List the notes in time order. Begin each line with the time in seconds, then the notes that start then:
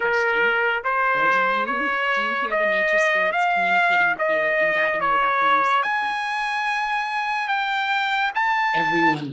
0.00 A#4
0.84 C5
1.66 C#5
2.50 D#5
3.32 F5
4.18 D#5
5.00 C#5
5.83 G#5
7.48 G5
8.34 A5